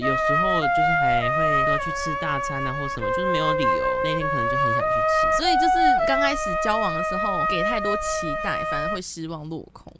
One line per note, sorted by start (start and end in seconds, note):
0.01 0.61 D#5
0.61 1.20 F5
1.20 1.78 D#5
1.78 2.98 C#5
3.00 4.20 C5
4.20 4.80 C#5
4.80 5.40 D#5
5.42 5.98 F#5
5.98 6.28 E5
6.28 8.98 D#5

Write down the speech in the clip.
有时候就是还会说去吃大餐啊，或什么，就是没有理由。那天可能就很想去吃。所以就是刚开始交往的时候给太多期待，反而会失望落空。